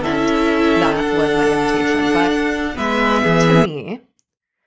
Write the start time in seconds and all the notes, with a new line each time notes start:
0.00 C#4 E4 A4 E5
0.95 D4 F#5
2.74 G#3 B3 B4 E5
3.22 E3 G#4